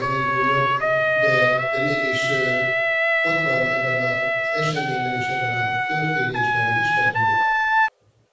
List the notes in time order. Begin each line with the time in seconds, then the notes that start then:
0.00 C#5
0.80 D#5
1.58 E5
4.74 F#5
6.33 G#5
7.14 A5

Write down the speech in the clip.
elinduljon, de, de mégis ott van ebben az eseményben és ebben a történésben az Isten humora.